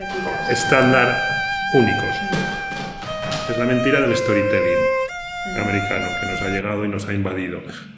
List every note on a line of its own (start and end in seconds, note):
0.00 3.05 G5
3.05 4.06 D#5
4.06 5.08 C5
5.08 6.60 F5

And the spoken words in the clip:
estándar únicos. Es la mentira del storytelling americano que nos ha llegado y nos ha invadido.